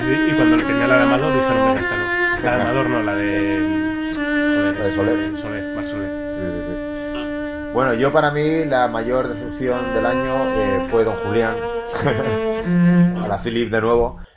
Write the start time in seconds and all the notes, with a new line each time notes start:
0.00 D#4
0.61 C#4
1.18 C4
1.79 F4
2.39 D#4
4.16 D4
4.74 D#4
5.32 D4
9.72 C4
10.90 A#3
12.05 A3
12.65 F3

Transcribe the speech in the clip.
sí, y cuando tenía la de Amador dijeron, venga, esta no. La de Amador no, la de... mm, Joder, La de este, Soler. Soler. Sí, sí, sí. Bueno, yo para mí la mayor decepción del año eh, fue Don Julián, a la Philip de nuevo,